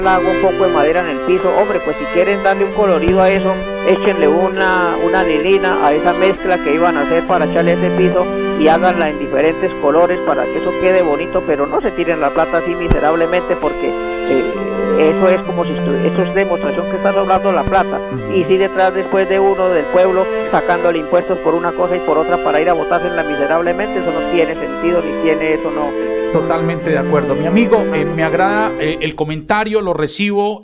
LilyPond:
<<
  \new Staff \with { instrumentName = "violin" } { \time 4/4 \tempo 4 = 66 c''8 d''8 e''2 d''4~ | d''4 c''4 d''4 e''4 | d''2 c''2~ | c''4 e''2 f''4 |
e''4 d''2. | e''1 | f''4 g''4 f''4 e''8 d''8 | c''2 b'4 c''4 | }
  \new Staff \with { instrumentName = "violin" } { \time 4/4 g'4 c''2. | b'4 a'4 g'8 f'8 e'4 | a'4 g'8 f'8 e'2~ | e'4 c''2.~ |
c''2 b'2 | c''1~ | c''4 d''4 c''4 b'4~ | b'8 a'8 g'8 a'4 g'4. | }
  \new Staff \with { instrumentName = "viola" } { \time 4/4 e'8 f'8 g'4 a'2 | g'4 e'4 d'4 c'4~ | c'4 b4 g2~ | g4 g'2 f'4 |
g'4 a'4 g'2~ | g'2 a'4 g'4~ | g'2 c'8 d'8 e'4~ | e'4. d'4 e'16 f'16 e'4 | }
  \new Staff \with { instrumentName = "cello" } { \time 4/4 c4 c'8 b8 a8 g8 fis4 | g4 a4 b4 c'4 | f4 g4 c2~ | c4 c'4 b4 a4 |
g4 f4 g2 | c'4. b8 a8 b8 c'4~ | c'4 b4 a4 gis4 | a4 e8 f8 g4 c4 | }
>>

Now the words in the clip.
le hago un poco de madera en el piso. Hombre, pues si quieren darle un colorido a eso, échenle una, una anilina a esa mezcla que iban a hacer para echarle ese piso y háganla en diferentes colores para que eso quede bonito, pero no se tiren la plata así miserablemente porque eh, eso es como si estuviera, eso es demostración que estás hablando la plata. Y si detrás después de uno del pueblo sacándole impuestos por una cosa y por otra para ir a votársela miserablemente, eso no tiene sentido ni tiene eso no. Eh, totalmente de acuerdo. Mi amigo, eh, me agrada el comentario, lo recibo